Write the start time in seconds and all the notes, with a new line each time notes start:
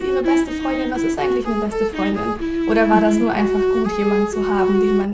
0.00 F#4
0.24 E4
0.46 D#4
0.94 E4
1.18 F#4
1.44 G#4
1.71 A4
1.93 D#4
2.15 G#4
2.39 E4
3.38 F#4
3.85 G#4
4.32 F#4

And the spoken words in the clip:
ihre beste Freundin? Was ist eigentlich eine beste Freundin? Oder war das mhm. nur einfach gut, jemanden zu haben, den man